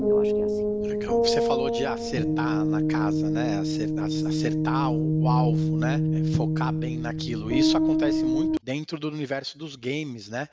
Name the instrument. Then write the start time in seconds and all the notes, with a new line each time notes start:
tuba
0.00 G#3
1.08 A#3
2.14 D#3
7.50 D#4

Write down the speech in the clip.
Eu acho que é assim. Legal. Você falou de acertar na casa, né? Acertar, acertar o, o, alvo, né? É, focar bem naquilo. Isso acontece muito dentro do universo dos games, né?